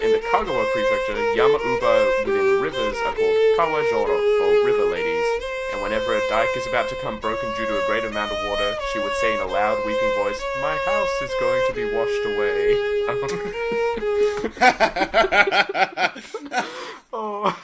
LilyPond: \new Staff \with { instrumentName = "violin" } { \time 4/4 \tempo 4 = 133 a'8 ais'8 c''4. ais'8 a'8 ais'8 | c''4 g'4 c''8 ais'8 a'4 | ais'4 gis'2 ais'4 | c''1 |
cis''2 dis''4. cis''8~ | cis''4 c''2 cis''4~ | cis''4 c''4 gis'2~ | gis'2 ais'4 gis'4 | }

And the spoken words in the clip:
in the Kagawa prefecture, Yama Uba within rivers are called Kawajoro, or river ladies. And whenever a dike is about to come broken due to a great amount of water, she would say in a loud, weeping voice, My house is going to be washed away. Um, oh,